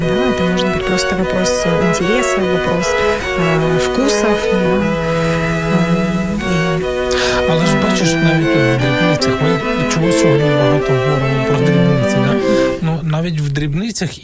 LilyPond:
<<
  \new Staff \with { instrumentName = "violin" } { \time 4/4 \tempo 4 = 150 dis''4. e''8 fis''4 dis''4~ | dis''8 e''8 fis''8 e''8 dis''4 e''4 | fis''8 e''8 dis''2. | e''1 |
fis''4 dis''2 e''4 | g''4 fis''4 g''4 e''4~ | e''4 c''4 d''4 e''4~ | e''4 d''2 c''4 | }
  \new Staff \with { instrumentName = "violin" } { \time 4/4 b'2 cis''4 b'4~ | b'4 cis''4 b'2 | cis''4 b'2.~ | b'1 |
cis''4 b'2.~ | b'4 c''4 d''4 g'8 a'8 | b'4 a'4. g'4. | a'2 g'2 | }
  \new Staff \with { instrumentName = "viola" } { \time 4/4 fis'1 | gis'4 fis'2 gis'4 | fis'2 gis'4 a'8 fis'8 | gis'1 |
fis'2. b4 | e'2 d'4 c'4 | b4 e'4 d'4 c'4~ | c'2 b4 e'4 | }
  \new Staff \with { instrumentName = "cello" } { \time 4/4 b,4 b4 ais4 b4 | ais8 gis8 ais4 b4 ais8 gis8 | ais4 b4 gis4 b4 | e1 |
ais4 b2 g8 fis8 | e4 a4 b4 c'8 b8 | a8 gis8 a4 b4 c'4 | a4 f4 g4 c4 | }
>>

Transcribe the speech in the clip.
да, это может быть просто вопрос интересов, вопрос э, вкусов, да, э, и Але ж бачиш, навіть от в дрібницях, ми чого сьогодні багато говоримо про дрібниці. Да? Uh-huh. Ну навіть в дрібницях